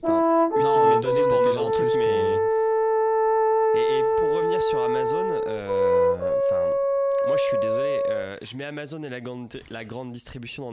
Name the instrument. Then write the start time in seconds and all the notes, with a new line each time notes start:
horn
0.03 E4
0.50 A4
1.04 B4
1.56 A4
5.65 B4
6.19 C#5